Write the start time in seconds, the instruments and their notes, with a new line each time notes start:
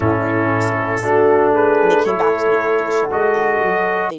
0.00 tuba A2, trombone C#4, horn E4, trumpet A4
1.02 tuba A3, trombone D4, horn F#4
1.53 horn G#4, trumpet B4
2.04 trombone E4, horn A4, trumpet C#5
3.11 tuba G#3, trombone F#4, trumpet D#5
3.61 tuba F#3